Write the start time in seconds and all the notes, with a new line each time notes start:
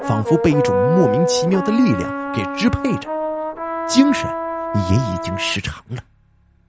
0.00 C#4
0.24 A#3
0.50 B3
1.54 C#4
3.05 D#4
3.56 E4